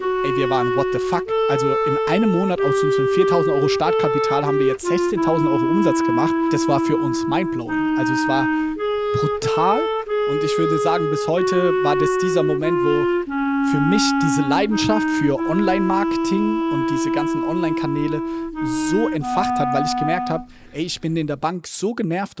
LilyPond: \new Staff \with { instrumentName = "clarinet" } { \time 4/4 \tempo 4 = 94 fis'2 a'2 | g'2 a'4 g'8 f'8 | e'1 | dis'4.~ dis'16 gis'4 a'4 gis'16~ |
gis'4.~ gis'16 fis'2 f'16~ | f'8. cis'2~ cis'16 dis'4 | e'1~ | e'4 dis'4 b2 | }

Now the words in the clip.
ey, wir waren what the fuck. Also in einem Monat aus unseren 4000 Euro Startkapital haben wir jetzt 16.000 Euro Umsatz gemacht. Das war für uns mindblowing. Also es war brutal und ich würde sagen, bis heute war das dieser Moment, wo für mich diese Leidenschaft für Online-Marketing und diese ganzen Online-Kanäle so entfacht hat, weil ich gemerkt habe, ey, ich bin in der Bank so genervt